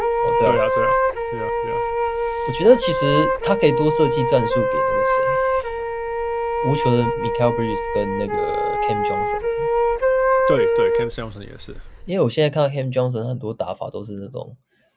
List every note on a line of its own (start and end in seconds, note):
0.00 0.55 A#4
0.55 1.11 C5
1.14 2.81 A#4
2.81 3.37 C5
3.40 4.50 A#4
4.50 5.62 C5
5.63 8.27 A#4
8.27 9.39 G#4
9.42 9.98 A#4
10.00 10.55 C5
10.55 11.12 A#4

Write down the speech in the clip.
哦，对啊，对啊，对啊，对啊。我觉得其实他可以多设计战术给那个谁。无球的 Michael Bridges 跟那个 Cam Johnson，对对，Cam Johnson 也是。因为我现在看到 Cam Johnson 很多打法都是那种